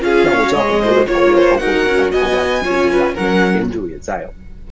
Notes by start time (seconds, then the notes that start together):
0.00 C#4 F4 G#4 F5
0.31 C#5
0.42 F#4
0.53 G#3 G#4 D#5
0.81 F#4 C5
1.06 A#3 F4 C#5
1.34 C5
1.57 D#4 F#4 A#4 F#5
1.86 C#4
2.11 B3 D#5 G#5
2.62 C#4 F4 C#5
2.91 B4
3.14 F#3 C#4 A#4 F#5